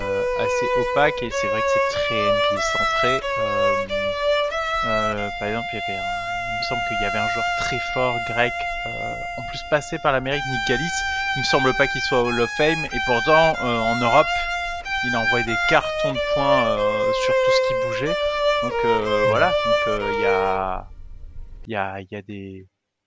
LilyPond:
\new Staff \with { instrumentName = "violin" } { \time 4/4 \tempo 4 = 93 b'2 cis''4 d''4 | e''4 cis''4 d''4 e''4 | f''1~ | f''1 |
g''2. gis''4 | g''4 f''2 g''4 | f''8 dis''8 d''4 c''2 | d''4 ais'8 c''8 d''4 ais'4 | }